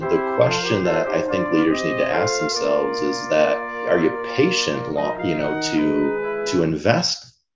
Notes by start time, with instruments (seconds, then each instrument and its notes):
0.00 tuba C4, trombone E4, horn G4, trumpet C5
0.41 tuba F3, trombone F4, horn A4
0.61 trombone G4, horn A#4
0.84 tuba F4, trombone A4, horn C5
1.05 tuba D#4, trombone G4
1.26 tuba D4, trombone F4, trumpet D5
1.47 horn B4
1.67 tuba C4, trombone G4, horn C5, trumpet D#5
2.09 tuba A3, trombone F4, trumpet F5
2.50 tuba A#3, horn A#4, trumpet D5
4.95 tuba F#3, trombone D#4, trumpet D#5
5.16 tuba F3, trumpet F5
5.39 tuba D#3, trumpet F#5
5.77 tuba G#3, horn G#4, trumpet B4
6.23 trombone E4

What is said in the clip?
the question that I think leaders need to ask themselves is that are you patient long you know to to invest